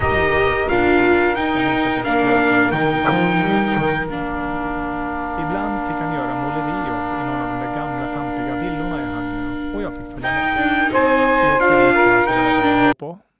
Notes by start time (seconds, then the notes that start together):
0.00 D#4 G4 A#4 D#5
0.68 D4 F4 F5
1.34 D#4 G5
2.04 A#3 D4 F5
2.71 D#3 D#4 G5
3.10 F3
3.41 G3
3.76 D#3
4.07 A#3 D4 F5
10.21 D#4 G5
10.56 D4
10.92 C4 C5 G#5
11.58 D4 F4 F5
11.93 A#4
12.25 D#4 G5
12.62 D4